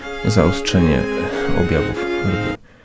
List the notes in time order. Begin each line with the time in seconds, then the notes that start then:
0.00 C#4 G#4 F5
0.64 C4 D#4 G#5
0.98 G#3 C4
1.28 A#3 C#4 F#5
1.64 C4 D#4
1.94 C#4 F4 F5
2.26 C4 D#4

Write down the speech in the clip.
zaostrzenie e, objawów rwy